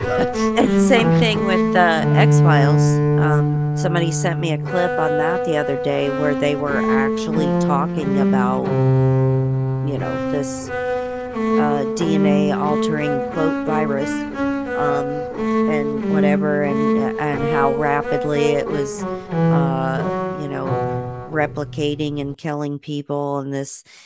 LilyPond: \new Staff \with { instrumentName = "double bass" } { \time 4/4 \tempo 4 = 90 b8 a8 g8 e8 a4 d4~ | d2. b4~ | b4 c'4 a4 f4 | g4 c2 c'4 |
b4 a4 g4 a8 b8 | cis'8 a8 d'8 cis'8 b4 a4 | g4 a4 ais4 b8 ais8 | gis8 fis8 e4 fis4 b,4 | }